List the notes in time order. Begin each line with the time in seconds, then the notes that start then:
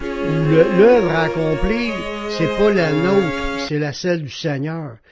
0.00 C#4 F4 G#4 C#5
0.44 C4
0.92 A#3 A#4
1.37 C#5
1.83 G#3 G#4 D#5
2.31 C5
2.74 C#3 C#5 F5
3.22 C#4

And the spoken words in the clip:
ou l'œuvre à accomplir, c'est pas la nôtre, c'est la celle du Seigneur.